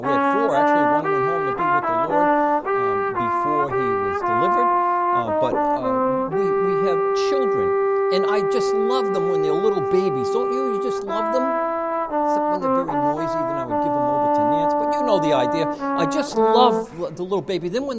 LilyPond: \new Staff \with { instrumentName = "trombone" } { \time 4/4 \tempo 4 = 114 cis'4 d'4 g'4 f'8 e'8 | d'4 g'4 f'4 g'4 | f'2 dis'8 d'8 c'4 | g'1~ |
g'1~ | g'4 e'2 d'4 | c'8 d'8 e'4 d'2~ | d'2 cis'4 a4 | }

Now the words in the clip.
we had four actually. One went home to be with the Lord um, before he was delivered. Uh, but uh, we, we have children. And I just love them when they're little babies. Don't you? You just love them? Except when they're very noisy, then I would give them over to Nance. But you know the idea. I just love the little baby. Then when